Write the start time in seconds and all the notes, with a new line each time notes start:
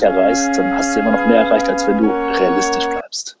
0.00 C#4 G#4 F5
1.04 B3
2.00 A#3 C#5 F#5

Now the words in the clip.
erreichst, dann hast du immer noch mehr erreicht, als wenn du realistisch bleibst.